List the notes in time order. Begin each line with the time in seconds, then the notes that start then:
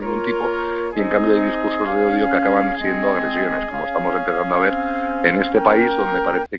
0.00 A#3 F4 A#4 C#5
0.90 C4 D#4 G#4 D#5
1.85 C#4 F5
2.77 G#3 C4 D#5
3.67 C#4 F5
4.62 C4
5.53 A#3 A#4 G5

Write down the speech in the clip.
ningún tipo, y en cambio hay discursos de odio que acaban siendo agresiones, como estamos empezando a ver en este país, donde parece